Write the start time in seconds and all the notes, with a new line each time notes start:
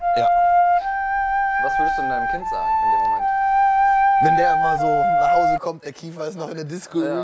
0.00 F5
0.79 G5
2.39 A5
3.18 G5
4.77 F5